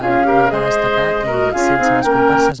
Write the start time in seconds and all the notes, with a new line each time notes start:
0.00 C#4 F4 G#4 F5
0.24 G4 A#4
0.47 G#3 G#4 C5 D#5
1.26 F#4 A#4
1.51 C#4 F4 G#4 F5
1.78 C4 D#4
2.01 A#3 C#4 A#4 G5